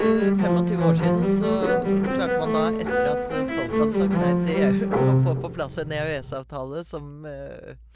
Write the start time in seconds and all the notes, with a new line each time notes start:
0.00 A3
0.18 G3
0.39 F3
0.79 E3
1.01 F3
1.21 G3
1.41 A3
1.65 B3
1.83 G3
2.06 C4
2.25 B3
2.44 A3
2.89 B3
3.30 C4
3.48 E4
3.71 A3
3.92 G3
4.13 F3
4.51 G3
4.95 C3